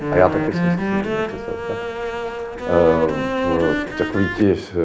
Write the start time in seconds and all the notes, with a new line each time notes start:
0.00 D3
0.25 D#3
0.52 F3
0.78 G3
1.03 A3
1.29 A#3
2.59 B3
3.09 C4
3.60 D4
3.90 D#4
4.13 F4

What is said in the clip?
A já taky jsem si s nimi nepřestal vykat. Uh, takoví ti,